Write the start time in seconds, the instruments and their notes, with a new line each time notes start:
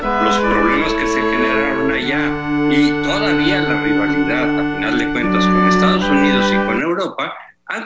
0.00 cello G#3, clarinet B3, oboe B4 E5
0.42 clarinet E4, oboe D5
0.80 cello A3, oboe A4 C#5
2.01 cello D3, clarinet D4, oboe F#5
5.22 cello F#3, oboe D5
5.99 cello G3, oboe G4 B4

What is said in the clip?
los problemas que se generaron allá y todavía la rivalidad a final de cuentas con Estados Unidos y con Europa han